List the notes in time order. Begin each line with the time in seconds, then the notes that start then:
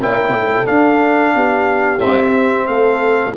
0.00 C#4 E4 A#4 G5
0.32 A4
0.65 D4 F5
1.34 B3 G4
1.98 C4 E5
2.66 A3 A4 F5